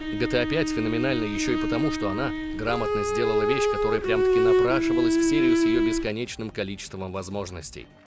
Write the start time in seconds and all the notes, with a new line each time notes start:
0.00 D#4
2.67 G#4
4.04 F#4
4.69 E4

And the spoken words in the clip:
GTA 5 феноменальна еще и потому, что она грамотно сделала вещь, которая прям-таки напрашивалась в серию с ее бесконечным количеством возможностей.